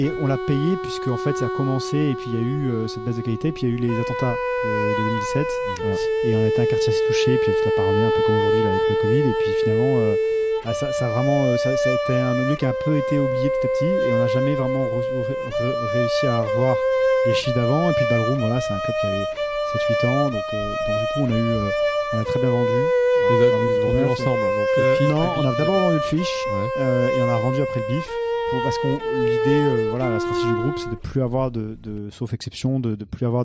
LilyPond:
\new Staff \with { instrumentName = "violin" } { \time 4/4 \tempo 4 = 62 fis'1 | b'2 a'2~ | a'2. d''4~ | d''4 c''2. |
d''4 c''4 d''4 dis''4 | d''4 dis''4 d''4 b'4~ | b'4 c''4 d''4 c''4~ | c''4 ais'4 a'4 f'4 | }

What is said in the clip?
et on l'a payé puisque en fait ça a commencé et puis il y a eu euh, cette baisse de qualité, puis il y a eu les attentats de, de 2017 Mm. Voilà. et on a été un quartier assez touché, puis il y a toute la paranoïa un peu comme aujourd'hui là avec le Covid et puis finalement euh, bah, ça, ça a vraiment euh, ça, ça a été un lieu qui a un peu été oublié petit à petit et on n'a jamais vraiment re- re- re- réussi à revoir les chiffres d'avant et puis le ballroom voilà c'est un club qui avait 7-8 ans donc euh, donc du coup on a eu euh, on l'a très bien vendu. Les a On a vendu c'est- l'ensemble. Donc, le Euh, fish, Non, le on a d'abord le- vendu le fish Ouais. euh, et on a revendu après le bif pour parce qu'on l'idée euh, voilà la stratégie du groupe c'est de plus avoir de, de sauf exception de, de plus avoir